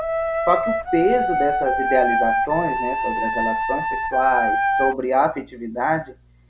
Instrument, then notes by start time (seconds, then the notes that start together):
flute
0.00 E5
0.84 F#5
1.64 G5
2.48 A5
4.11 G5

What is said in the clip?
Só que o peso dessas idealizações, né, sobre as relações sexuais, sobre a afetividade,